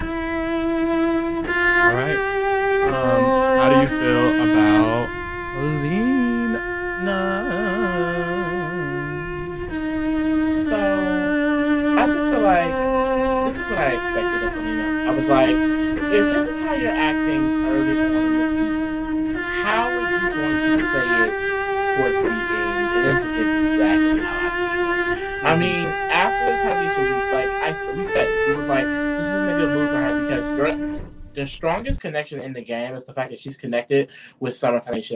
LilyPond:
\new Staff \with { instrumentName = "cello" } { \time 4/4 \tempo 4 = 62 e'4. f'8 g'4 c'4 | dis'4 f'2.~ | f'2 dis'4 d'4~ | d'4 c'4 f'4 dis'4~ |
dis'8 d'8 dis'2. | f'4 dis'8 f'8 g'4 f'4 | dis'4 f'4 g'2~ | g'4 a'8 d'2~ d'8 | }